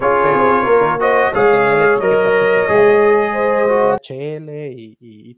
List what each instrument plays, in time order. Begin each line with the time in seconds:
0.00 tuba C#4, trombone F4, horn G#4, trumpet C#5
0.33 tuba C4
0.64 tuba A#3, horn A#4
0.99 trombone F#4, horn C5, trumpet D#5
1.32 tuba G#3, trombone G#4, horn C#5, trumpet F5
1.99 tuba F#3, trombone A#4, trumpet D#5
2.68 tuba G#3, trombone G#4
3.32 horn C5
3.68 trombone F#4